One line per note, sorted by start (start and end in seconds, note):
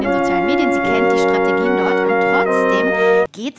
0.00 0.81 C#4
0.00 2.45 C#4
0.00 0.84 F4
0.00 1.65 F5
0.83 3.26 F#3
0.83 3.26 A#4
1.65 2.05 F#5
2.08 2.45 F5
2.45 2.86 C4
2.45 3.26 D#5
2.88 3.26 A#3